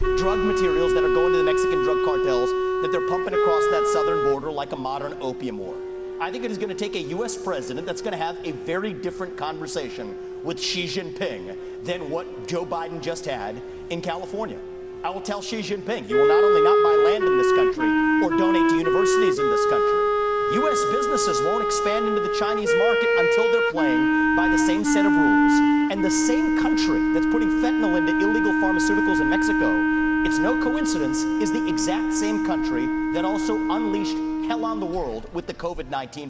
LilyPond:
\new Staff \with { instrumentName = "clarinet" } { \time 4/4 \tempo 4 = 55 fis'2. gis'4 | fis'1~ | fis'1~ | fis'2~ fis'8. gis'4 fis'16~ |
fis'16 dis'8 e'8 fis'8 gis'2~ gis'16~ | gis'8. ais'4 dis'4 d'4 dis'16~ | dis'1~ | dis'1 | }